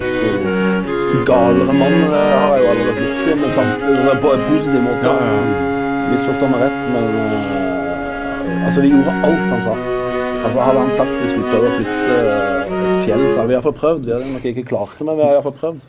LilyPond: <<
  \new Staff \with { instrumentName = "clarinet" } { \time 4/4 \tempo 4 = 142 b'4 ais'4 gis'4 fis'4 | cis''4 dis''4 b'4 cis''4 | dis''8 fis''8 f''4 dis''4 f''4~ | f''1~ |
f''1 | gis''4 fis''2 dis''4~ | dis''4 e''8 dis''8 cis''4 dis''8 cis''8 | fis''4 f''4 dis''4 cis''4 | }
  \new Staff \with { instrumentName = "violin" } { \time 4/4 fis'2 f'4 cis'4 | gis'4 ais'4 gis'4. fis'8 | gis'1~ | gis'1~ |
gis'1~ | gis'4 ais'2 fis'4~ | fis'4 gis'4. fis'4. | gis'2 ais'4 gis'4 | }
  \new Staff \with { instrumentName = "viola" } { \time 4/4 dis'4 cis'4. b8 ais4 | cis'4 ais4 dis'4 cis'4 | dis'4 cis'4 c'4 cis'4~ | cis'1~ |
cis'1~ | cis'2. b4~ | b2 cis'4 b8 cis'8 | dis'4 cis'4 fis'4 f'4 | }
  \new Staff \with { instrumentName = "cello" } { \time 4/4 b,4 fis4 cis4 fis,4 | f4 g4 gis4 ais4 | c'4 cis'4 gis4 cis4~ | cis1~ |
cis2. cis'4 | f4 fis2 b,4 | b8 ais8 gis4 ais4 b4 | c'4 cis'4 fis4 gis4 | }
>>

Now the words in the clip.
noe galere mann eh, har jeg jo aldri vært borti, men samt, altså, på en positiv måte. Misforstå meg rett, men uh, altså, vi gjorde alt han sa. Altså, hadde han sagt vi skulle prøve å flytte et fjell, så hadde vi iallfall prøvd. Vi hadde nok ikke klart det, men vi har iallfall prøvd.